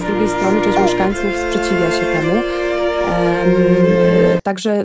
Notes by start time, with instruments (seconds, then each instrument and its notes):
0.00 cello A#2, viola D4, violin F4 A#4
1.11 cello A3, viola F4, violin C5 F5
2.22 cello A#3, violin D5
2.77 violin A#4
3.31 cello F3, violin C5
3.82 violin A4
4.12 viola D#4